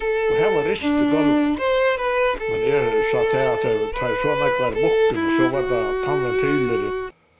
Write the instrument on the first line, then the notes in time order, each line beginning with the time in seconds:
violin
0.00 A4
0.81 D4
1.58 C5
1.97 B4
2.39 A4
3.93 B4
4.74 A4
5.15 E4
5.53 F#4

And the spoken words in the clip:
og her var rist i gulvet. Men jeg sa til at jeg tar sånn jeg var bukken, så var det tannventiler.